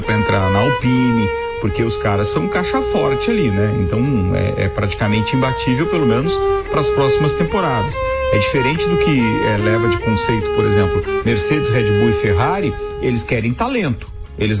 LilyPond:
\new Staff \with { instrumentName = "violin" } { \time 4/4 \tempo 4 = 144 ais'4 b'4 ais'2 | gis'1~ | gis'1 | ais'2 gis'4 g'4 |
gis'2 ais'4 c''4~ | c''8 ais'8 gis'4 ais'4 f'4 | ais'4 gis'4. g'8 gis'4~ | gis'1 | }